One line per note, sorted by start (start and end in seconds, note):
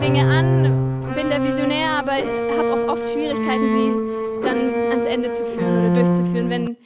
0.00 1.07 C3
1.07 2.18 C4
2.22 3.32 A#3
3.32 4.43 A3
4.47 5.58 A#3
5.58 6.67 F3